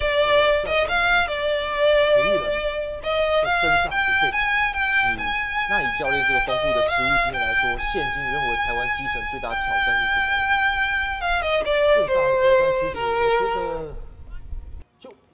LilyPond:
\new Staff \with { instrumentName = "violin" } { \time 4/4 \tempo 4 = 139 d''4. dis''8 f''4 d''4~ | d''2. dis''4 | f''4 g''4 gis''4 g''4 | gis''2 g''4 dis''4 |
f''4 g''4 gis''2~ | gis''2 g''2~ | g''2 f''8 dis''8 d''4 | c''2 ais'2 | }